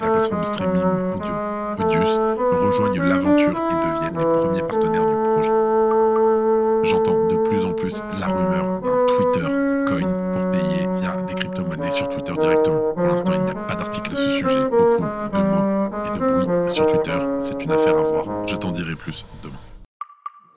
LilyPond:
\new Staff \with { instrumentName = "bassoon" } { \time 4/4 \tempo 4 = 102 a8 gis8 fis4 gis4 a4 | b4 cis'8 d'8 e'4 e4 | a1~ | a4. gis8 fis4 b4 |
cis'4 fis2. | cis4 dis4 f8 fis8 gis4 | cis'8 c'8 ais8 gis8 g4 gis8 c'8 | f8 dis8 cis4 dis4 gis,4 | }